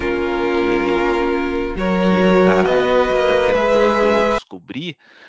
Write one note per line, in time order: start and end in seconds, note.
0.00 1.75 A#3
0.00 1.76 C#4
0.00 1.76 F4
0.00 1.75 A#4
1.76 2.64 F#3
1.76 3.52 F#4
1.76 2.65 A#4
1.76 2.65 C#5
2.65 3.10 B3
2.65 4.38 B4
2.65 3.53 D#5
3.10 3.53 A#3
3.53 4.38 G#3
3.53 4.38 G#4
3.53 4.38 E5